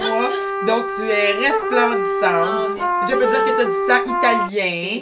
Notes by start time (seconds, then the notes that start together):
0.00 G4
1.49 A4
1.61 G4
1.71 A4
1.91 G4
2.79 F4
3.11 G4
3.23 A4
3.64 G4
4.07 F4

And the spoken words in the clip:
mois. Donc, tu es resplendissante. Ah, merci. Je peux dire que tu as du sang C'est italien.